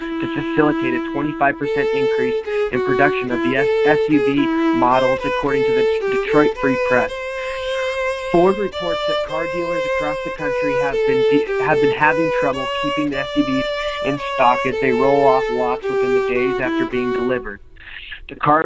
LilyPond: \new Staff \with { instrumentName = "violin" } { \time 4/4 \tempo 4 = 110 e'2. a'4~ | a'8 gis'8 fis'4 e'8 a'4 gis'8 | e'4 c''8 b'8 a'4 g'8 a'8 | b'4 c''2. |
d''4 c''2 b'4 | a'4 g'8 a'8 b'4 cis''4 | d''2 cis''4 a'4~ | a'4 g'4 fis'8 e'8 fis'4 | }